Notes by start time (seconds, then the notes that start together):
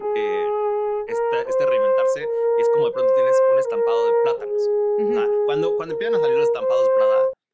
0.00 G#4
1.08 A#4
1.46 C5
2.20 A#4
2.93 C5
3.64 A#4
4.38 G#4
5.87 A#4
6.58 C5